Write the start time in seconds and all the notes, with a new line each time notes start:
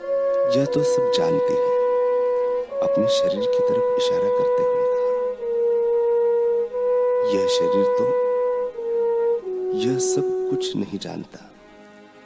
0.00 C#5
0.65 B4
2.68 C#5
3.35 B4
5.38 A#4
6.70 B4
8.74 A#4
9.42 F#4